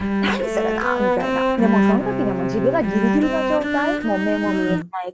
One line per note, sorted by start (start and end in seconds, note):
0.00 0.39 G3
0.42 0.81 A3
0.81 1.21 B3
1.21 1.59 C4
1.59 1.98 G3
1.98 2.78 C3
2.83 3.22 G3
3.22 3.62 C4
3.62 4.01 D4
4.01 4.81 D#4